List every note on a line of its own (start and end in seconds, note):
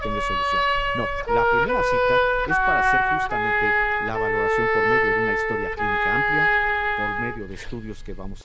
0.00 1.23 C#5
1.26 1.67 A#4
1.67 2.48 B4
2.48 3.29 F#4
3.29 4.11 G#4
4.14 5.77 A4
5.77 7.41 G#4